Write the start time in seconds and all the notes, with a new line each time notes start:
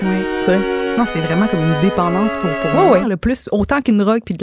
0.00 D#4 F#4 A#4 F#5
0.50 C#4
1.00 B3 G#4 D#5
2.00 C#4 C#5 E5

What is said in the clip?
Oui. Tu sais. Non, c'est vraiment comme une dépendance pour, pour le plus autant qu'une drogue puis de